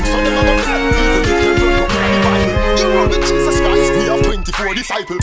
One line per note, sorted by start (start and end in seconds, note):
0.00 0.62 G#3
0.00 0.62 D#4
0.00 0.64 C5
0.00 0.63 G#5
0.63 0.96 A#3
0.63 0.93 C#4
0.63 1.26 A#4
0.63 1.25 F#5
0.93 1.22 C4
0.93 1.24 D#4
1.22 1.84 C#4
1.22 1.87 F4
1.22 1.56 G#4
1.22 1.87 F5
1.57 2.49 C#5
1.87 2.49 G3
1.87 2.51 A#4
1.87 3.09 D#5
2.51 3.11 G#3
2.51 2.80 G#4
2.51 3.08 C5
2.80 3.10 F#4
3.08 4.32 C#3
3.08 4.32 F4
3.08 4.32 G#4
3.08 4.32 C#5